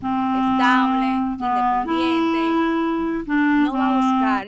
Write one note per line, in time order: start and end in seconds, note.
0.01 1.39 C4
1.39 1.85 B3
1.85 3.24 E4
3.26 3.70 D4
3.70 4.40 C4